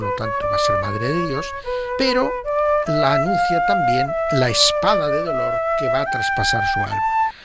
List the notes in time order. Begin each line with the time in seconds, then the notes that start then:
0.00 B4
0.22 C#5
0.41 D5
0.81 C#5
1.63 B4
2.44 D5
2.85 E5
3.25 F5
4.06 E5
4.47 D5
5.26 E5
6.05 G5
6.90 A5